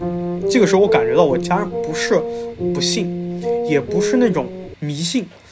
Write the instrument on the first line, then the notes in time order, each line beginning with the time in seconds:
tuba
0.00 F3
0.41 G3
0.85 A3
1.29 F3
1.71 A#3
2.59 F3
3.42 A#3
3.86 G#3
4.25 F#3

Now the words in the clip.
这个时候，我感觉到我家人不是不信。也不是那种迷信，